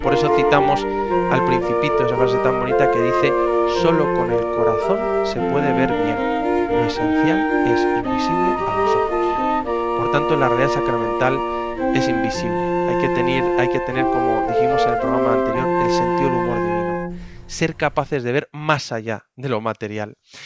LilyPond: <<
  \new Staff \with { instrumentName = "flute" } { \time 4/4 \tempo 4 = 112 ais'2 c''4 d''4 | dis''4 f''8 dis''8 d''4 c''4 | d''4 e''4 f''2~ | f''4 g''2 a''4 |
ais''4 a''4 ais''2~ | ais''2 g''4 a''4~ | a''2 g''4 f''4 | e''4 a''4.~ a''16 gis''4~ gis''16 | }
  \new Staff \with { instrumentName = "flute" } { \time 4/4 f'4 g'8 ais'4 a'8 ais'4~ | ais'4 c''4. ais'4 a'8 | ais'2 a'4 ais'4~ | ais'2. dis''4~ |
dis''2 d''2~ | d''2 c''2~ | c''2.~ c''8 d''8 | c''1 | }
  \new Staff \with { instrumentName = "viola" } { \time 4/4 d'2 f'2 | g'4 f'2.~ | f'4 g'4 c'4 d'8 dis'8 | f'8 d'8 dis'4 f'4 dis'8 f'8 |
g'4 f'8 dis'8 f'2~ | f'2 e'4 f'4~ | f'2 g'4 a'4 | g'4 f'2. | }
  \new Staff \with { instrumentName = "tuba" } { \time 4/4 ais8 a8 g4 f4 ais8 a8 | g4 a4 ais4 f4 | ais8 a8 g4 f4 ais8 c'8 | d'8 ais8 dis'4 d'4 c'4 |
g8 a8 ais8 c'8 ais2~ | ais2 c'4 f4~ | f4 f'4 e'4 a8 ais8 | c'4 f2. | }
>>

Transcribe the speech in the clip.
Por eso citamos al principito esa frase tan bonita que dice, solo con el corazón se puede ver bien. Lo esencial es invisible a los ojos. Por tanto, la realidad sacramental es invisible. Hay que tener, hay que tener como dijimos en el programa anterior, el sentido del humor divino. Ser capaces de ver más allá de lo material.